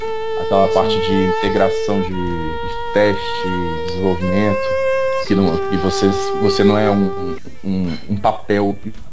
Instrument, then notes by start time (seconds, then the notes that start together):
violin
0.00 A4
2.11 A#4
4.20 C5
5.26 G4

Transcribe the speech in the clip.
Aquela Sim. parte de integração de, de teste, desenvolvimento, que, não, que você, você não é um, um, um papel